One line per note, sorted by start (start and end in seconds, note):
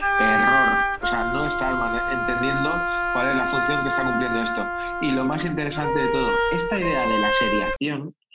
0.00 0.97 G4
1.01 5.82 F4
5.82 6.78 A#4
6.81 7.76 C5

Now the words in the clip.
Error. O sea, no está entendiendo cuál es la función que está cumpliendo esto. Y lo más interesante de todo, esta idea de la seriación,